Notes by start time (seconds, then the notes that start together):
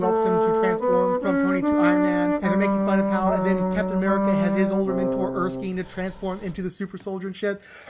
0.00 A3
0.79 B3
1.21 C#4
1.60 D4
2.41 G3
3.22 F#3
4.04 G3
4.84 C3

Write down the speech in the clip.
helps him to transform from Tony to Iron Man. And they're making fun of how, and then Captain America has his older mentor Erskine to transform into the super soldier and shit.